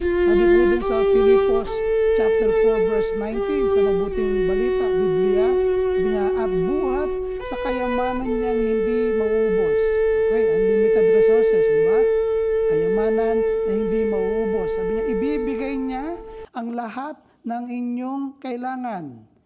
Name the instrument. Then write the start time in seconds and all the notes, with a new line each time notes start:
viola
0.00 F4
0.80 G4
1.66 A4
3.32 G4
4.12 F#4
7.40 B4
8.24 A4